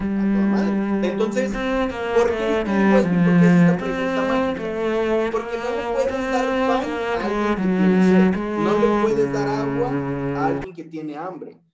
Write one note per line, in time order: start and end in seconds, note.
0.00 1.52 G3
1.53 1.90 C4
1.90 2.28 A#3
2.29 2.66 A3
2.66 3.03 G3
3.03 3.79 F3
3.79 4.55 C4
4.57 5.32 A3
5.32 6.08 A#3
6.09 6.82 C4
6.82 7.20 A#3
7.21 7.57 G#3
7.57 8.33 F#3
8.34 9.09 G#3
9.09 10.61 C#3